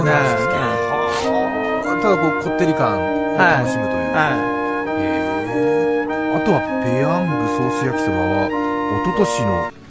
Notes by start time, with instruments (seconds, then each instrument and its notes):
0.00 tuba A3, trombone F4, horn C5, trumpet F5
0.59 tuba A#3, horn A#4, trumpet D5
1.21 tuba C4, trombone D#4, trumpet D#5
1.51 horn A4
1.81 tuba D4, trombone F4, horn A#4, trumpet F5
2.44 trombone D#4, tuba D#4, trumpet G5
3.05 tuba D4
3.62 tuba C4, horn C5, trumpet G#5
4.24 tuba D4, trombone F4, horn A#4
4.86 trombone D#4, tuba D#4, trumpet G5
5.44 trombone A#3, trumpet G#5
5.50 tuba D4
6.08 tuba D#4, trombone D#4, trumpet G5
6.67 tuba C4, horn C5, trumpet G#5
7.26 tuba D4, trombone F4, horn A#4
7.88 trombone D#4, tuba D#4, trumpet G5
8.49 tuba D4, trombone F4, trumpet A#5
9.11 tuba A#3, horn D5